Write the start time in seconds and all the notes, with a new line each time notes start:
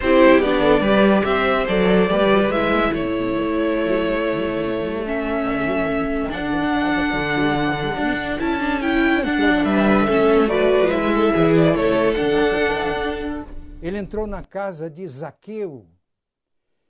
0.00 C4 E4 G4 C5
0.40 B3 D4 D5
0.61 A4
0.80 G3 G4 B4
1.24 C4 C5 E5
1.68 F#3 A4 D5
2.09 G3 G4 B4
2.49 G#3 E4 E5
2.92 A3 A4 C#5
5.04 C#4 E5
6.29 D4 F#5
7.13 D3
7.97 D4
8.38 C#4 E4 A5
8.59 D4
8.81 E4 G5
9.23 D4 F#5
9.64 G3 B4 E5
10.06 A3 C#4 A4
10.47 F#4 B4 D5
10.88 G#3 E4 E5
11.14 A4
11.33 E3 G#4
11.56 D5
11.74 A3 A4 C#5
12.13 D4 F#5